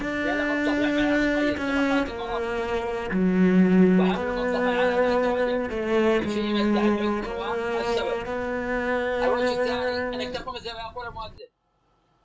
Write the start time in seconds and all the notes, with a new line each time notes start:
0.00 D4
1.57 C#4
2.06 A#3
3.11 F#3
4.14 B3
5.69 A3
6.24 G#3
7.23 A#3
8.25 B3